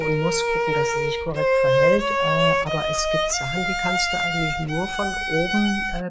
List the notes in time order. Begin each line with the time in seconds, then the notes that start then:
0.00 A#4
1.35 C5
1.99 C#5
2.66 D#5
3.32 F5
4.68 F#5